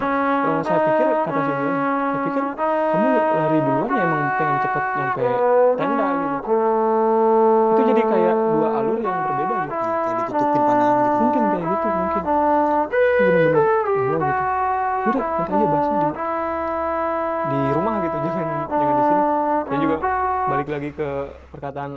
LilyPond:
\new Staff \with { instrumentName = "trombone" } { \time 4/4 \tempo 4 = 93 cis'4 dis'4 cis'2 | dis'2 fis'2 | b4 cis'4 a2~ | a2 fis'4 e'4 |
d'2 e'4 d'4 | b'4 a'8 g'8 fis'4. e'8 | d'4 e'2.~ | e'4 d'4. cis'8 fis'4 | }